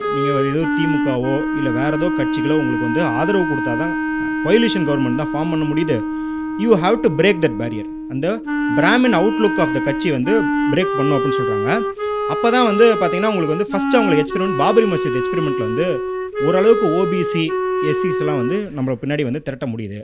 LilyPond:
\new Staff \with { instrumentName = "clarinet" } { \time 4/4 \tempo 4 = 103 gis'4 d'4 dis'2~ | dis'1~ | dis'1~ | dis'2~ dis'8 d'4 dis'8~ |
dis'4. d'4 g'4.~ | g'8 gis'2. cis'8~ | cis'8 fis'2.~ fis'8 | gis'2 fis'2 | }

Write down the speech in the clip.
நீங்கள் ஏதோ திமுகவோ இல்லை வேறு ஏதோ கட்சிகளோ உங்களுக்கு வந்து ஆதரவு கொடுத்தா தான் கொயிலிஷன் கவர்மெண்ட் தான் ஃபார்ம் பண்ண முடியுது. You have to break that barrier அந்த பிராமின் அவுட்லுக் ஆஃப் த கட்சி வந்து பிரேக் பண்ணும் அப்படின்னு சொல்கிறாங்க அப்போ தான் வந்து பார்த்தீங்கன்னா உங்களுக்கு வந்து ஃபஸ்ட்டு அவங்களுக்கு எக்ஸ்பெரிமெண்ட் பாபரி மஸ்ஜித் எக்ஸ்பெரிமெண்ட்டில் வந்து ஓரளவுக்கு ஓபிசி எஸ்சிஸ் எல்லாம் வந்து நம்மள பின்னாடி வந்து திரட்ட முடியுது.